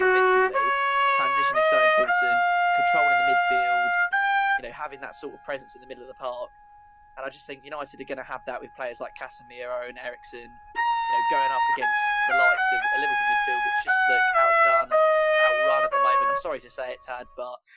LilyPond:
\new Staff \with { instrumentName = "trumpet" } { \time 4/4 \tempo 4 = 117 fis'4 cis''2 dis''4 | f''1 | g''4 gis''2.~ | gis''1~ |
gis''1~ | gis''4 ais''2 gis''4 | f''8 fis''8 gis''2 fis''4 | e''4 dis''2 cis''4 | }